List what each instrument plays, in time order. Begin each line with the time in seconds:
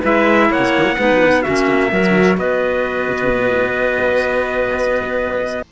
0.00 cello G#3, clarinet E4 B4, trumpet E5
0.49 cello A#3, clarinet C#5, trumpet F#5
0.97 cello B3, clarinet D#4 B4
1.41 clarinet C#4 F#4, trumpet E5
1.48 cello A#3
1.90 cello F#3, clarinet F#4 A#4
2.37 cello B3, clarinet B4, trumpet D#5